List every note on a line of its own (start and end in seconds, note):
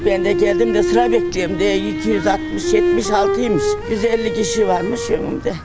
0.00 1.33 F4
1.33 2.62 D#4
2.62 3.00 F4
3.03 3.41 G4
3.43 3.81 G#4
3.81 5.31 A#4